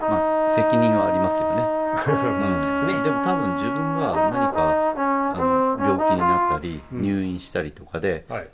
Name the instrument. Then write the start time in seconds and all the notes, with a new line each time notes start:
trombone
0.00 D#4
2.07 C#4
4.14 D#4
4.32 C#4
4.54 D#4
4.95 C#4
5.38 C4
5.78 C#4
5.98 D#4
6.19 F4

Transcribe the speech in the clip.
まあ、責任はありますよね。まあですね、うん。でも多分自分が何かあの病気になったりうん。入院したりとかで、はい。